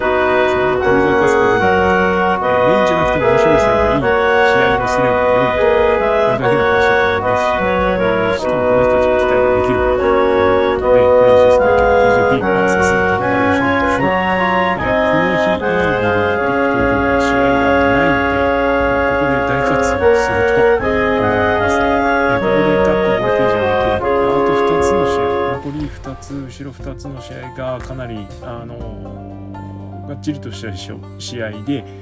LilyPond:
<<
  \new Staff \with { instrumentName = "clarinet" } { \time 4/4 \tempo 4 = 75 b'4 fis''2 dis''4 | e''4 fis''4 dis''4. e''8 | fis''4 dis''8 cis''4 b'4.~ | b'8 cis''4 dis''4 f''4 fis''8~ |
fis''8 gis''4 ais''4 gis''4 fis''8 | f''1~ | f''4 fis''4 gis''8 fis''8 f''4 | dis''2 cis''2 | }
  \new Staff \with { instrumentName = "clarinet" } { \time 4/4 fis'4. gis'8 ais'4 b'4~ | b'4 cis''4 b'2 | cis''4 b'4 ais'8 fis'4.~ | fis'2~ fis'8 gis'4 ais'8~ |
ais'8 b'8 cis''16 b'16 cis''4 dis''4 c''8~ | c''8 cis''2.~ cis''8~ | cis''2 dis''4. cis''8~ | cis''4 c''4 gis'2 | }
  \new Staff \with { instrumentName = "trombone" } { \time 4/4 dis'4 cis'4 fis'2 | gis'4 fis'2 gis'4 | fis'2 e'8 dis'4.~ | dis'8 cis'4 b2 cis'8 |
fis'4 f'8 fis'8 f'8 dis'4 gis'8~ | gis'1~ | gis'4 ais'4 gis'2 | ais'4 gis'8 fis'8 f'2 | }
  \new Staff \with { instrumentName = "bassoon" } { \time 4/4 b4 ais4 fis4 b4 | ais8 gis8 ais4 b4 ais8 gis8 | ais4 b8 fis4 b,4 b8~ | b8 ais4 b4 gis4 fis8~ |
fis8 cis'4 fis4 c'4 gis8~ | gis8 cis'2.~ cis'8~ | cis'8 c'8 ais4 c'4 cis'4 | fis4 gis4 cis2 | }
>>